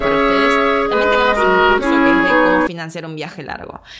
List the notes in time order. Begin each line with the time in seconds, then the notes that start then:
0.00 C#4 G#4 C#5 E5
0.87 G#3 B4 D#5
1.35 F#4 A#4
1.78 C#4 E4 G#4 C#5
2.26 B3 D#4